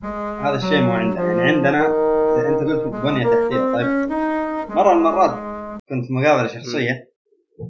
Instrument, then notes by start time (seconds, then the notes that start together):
bassoon
0.02 G#3
0.61 F#3
1.16 F3
1.78 D#3
2.91 G#3
3.23 A#3
3.50 C4
3.78 C#4
4.09 D#4
4.68 G#3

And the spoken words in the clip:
هذا الشيء مو عندنا. يعني عندنا أنت قلت بنية تحتية. طيب. مرة من المرات كنت في مقابلة شخصية.